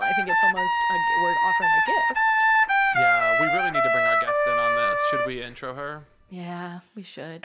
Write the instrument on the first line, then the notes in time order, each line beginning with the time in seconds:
trumpet
0.00 G5
0.28 A5
0.56 A#5
1.61 A5
1.86 A#5
2.15 A5
2.68 G5
2.94 F5
3.21 E5
3.46 F5
3.58 G5
3.73 E5
4.26 D5